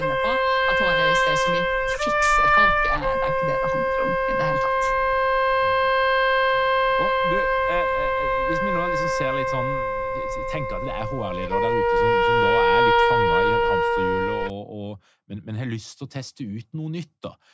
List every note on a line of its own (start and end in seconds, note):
0.00 1.97 C5
1.97 2.97 D5
3.01 11.50 C5
11.50 14.50 A#4